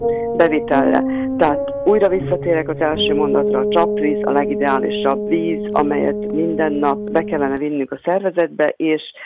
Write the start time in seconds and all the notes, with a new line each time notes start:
0.00 A#3
0.70 C4
1.47 C#4
2.20 C#3
2.93 G#3